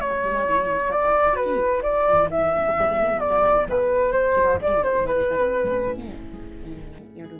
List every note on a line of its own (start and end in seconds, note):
0.00 0.91 C#5
0.91 1.36 D5
1.36 1.82 B4
1.82 2.28 D5
2.31 3.20 E5
3.20 3.66 D5
3.69 4.12 B4
4.12 4.58 C5
4.61 4.83 D5
4.83 5.06 C5
5.06 5.98 B4